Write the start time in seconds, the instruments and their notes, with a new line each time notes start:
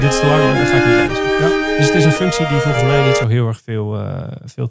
0.00 cello C4, viola G#4, violin D#5 G#5
0.53 cello D4, viola F4, violin F5
1.06 cello D#4, viola G4, violin D#5 G5
1.63 viola G#4
2.15 cello A#3, viola A#4
2.21 violin F5
2.72 viola G#4, violin D5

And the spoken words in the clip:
Dit is te lang, dat ga ik niet lezen. Ja. Dus het is een functie die volgens mij niet zo heel erg veel, eh, veel